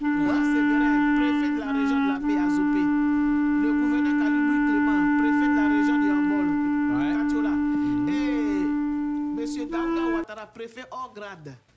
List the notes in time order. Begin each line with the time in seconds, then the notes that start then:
0.00 D4
1.62 C#4
2.19 D4
9.69 E4